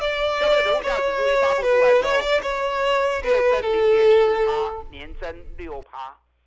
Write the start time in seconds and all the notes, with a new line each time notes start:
0.00 D5
0.83 C#5
1.62 B4
2.02 C#5
2.21 D5
2.42 C#5
3.23 B4
3.61 A4